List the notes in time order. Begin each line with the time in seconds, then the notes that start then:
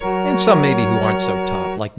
0.00 F#3 F#4 A#4 C#5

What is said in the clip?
and some maybe who aren't so top, like